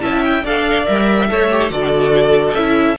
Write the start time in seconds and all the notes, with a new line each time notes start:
0.00 C#4 E4 E5 A5
0.24 G5
0.43 D4 A4 D5 F5
0.85 G3 A#4 E5
1.28 A3 A4 C#5
1.50 G4
1.70 D3 F#4 A4 D5
2.53 C#4 E4 E5